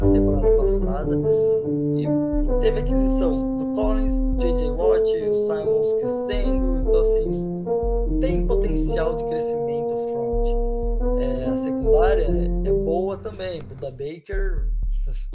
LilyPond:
\new Staff \with { instrumentName = "tuba" } { \time 4/4 \tempo 4 = 147 g,4 a8 g8 fis8 d8 a4 | d4 d'4 b4 c'4~ | c'2~ c'8. b4 a16~ | a8. gis4 a4 b4 c'16~ |
c'8. a4 f4 ais4 dis16~ | dis16 f8 g8 dis8 ais2~ ais16~ | ais2. b4 | c'4 a4 f4 g4 | }